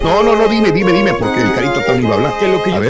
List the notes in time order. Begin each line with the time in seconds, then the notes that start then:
0.00 G#3 G#4 C5 D#5
0.80 A#3 F4 C#5
1.18 C4 D#4 G#4 F#5
1.58 C#4 F4 F5
1.79 G4 A#4
1.99 G#3 G#4 C5 D#5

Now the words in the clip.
No, no, no, dime, dime, dime, porque el carita Tony iba a hablar. Que lo que A yo ver.